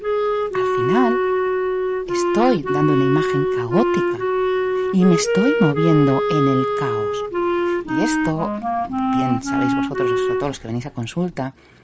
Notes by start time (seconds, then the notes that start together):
0.00 G#4
0.50 F#4
2.05 F4
2.63 F#4
3.67 F4
4.16 F#4
4.99 G#4
5.24 A#4
5.73 G#4
7.31 F4
7.84 D#4
8.33 G#3
8.61 A#3
8.88 C4
9.42 C#4
9.91 F#4